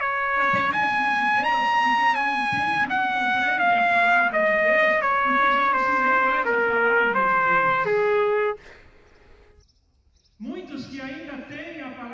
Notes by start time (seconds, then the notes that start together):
0.00 C#5
0.72 G#5
1.44 A#5
2.15 G#5
2.89 F#5
3.59 F5
4.32 D#5
5.01 C#5
5.73 C5
6.44 A#4
7.14 C5
7.85 G#4